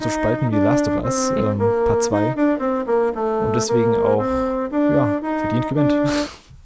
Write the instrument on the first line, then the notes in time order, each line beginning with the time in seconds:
bassoon
0.00 D#4
0.51 D4
1.02 C4
1.59 A#3
2.11 D#4
2.35 D4
2.58 C4
2.86 A#3
3.14 A3
3.67 A#3
4.17 C4
4.71 D4
5.22 D#4
5.75 D4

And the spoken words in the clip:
zu spalten wie Last of Us, hm. ähm, Part 2. Und deswegen auch, ja, verdient gewinnt.